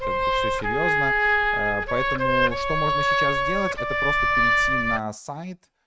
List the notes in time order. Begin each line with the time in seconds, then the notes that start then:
0.00 C5
0.62 G#4
1.87 C#5
2.18 C5
2.50 C#5
3.77 D5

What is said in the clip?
как бы все серьезно. Поэтому что можно сейчас сделать? Это просто перейти на сайт,